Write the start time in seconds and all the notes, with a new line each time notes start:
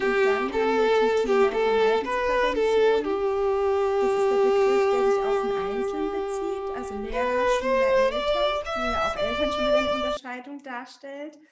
0.00 G4
0.52 A4
1.26 G4
1.53 A4
2.04 B4
2.54 A4
3.03 G4
7.12 B4
7.61 C5
8.11 D5
8.65 E5
9.16 D5